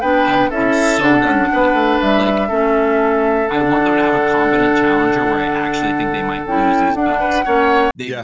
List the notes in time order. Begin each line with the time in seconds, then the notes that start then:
0.00 B3 D4 B4 G5
0.49 C#4 E4 A4 E5
1.01 D4 F#5
1.22 C#4
1.52 B3 B4
1.73 A3
2.00 G3 E5
2.48 A3 C#4 A4
3.48 D3 D4 F#5
6.46 C#4 E4 G5
6.94 D4 F#5
7.19 B4
7.44 A#3 C#4 C#5